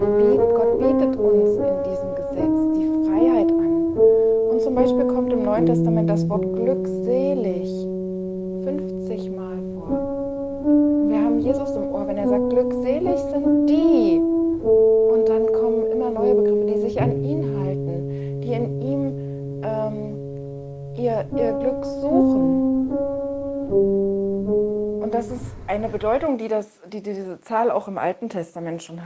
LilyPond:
\new Staff \with { instrumentName = "tuba" } { \time 4/4 \tempo 4 = 76 gis8 ais8 c'8 gis8 cis'4 dis'4 | e'4 a4 b4 e4 | fis1~ | fis8 cis'4 d'4 cis'4 b8~ |
b8 cis'8 d'8 e'4 a4.~ | a8 gis4 cis2~ cis8~ | cis2. cis'4 | c'4 cis'4 g4 gis4 | }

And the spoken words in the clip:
biet, Gott bietet uns in diesem Gesetz die Freiheit an. Und zum Beispiel kommt im Neuen Testament das Wort glückselig 50 Mal vor. Und wir haben Jesus im Ohr, wenn er sagt, glückselig sind die. Und dann kommen immer neue Begriffe, die sich an ihn halten, die in ihm ähm, ihr, ihr Glück suchen. Und das ist eine Bedeutung, die, das, die diese Zahl auch im Alten Testament schon